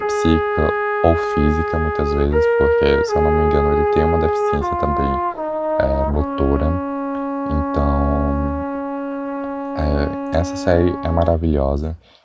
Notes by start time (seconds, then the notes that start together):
0.00 G#4
2.31 A#4
3.08 G#4
4.60 F4
5.36 D#4
6.16 C#4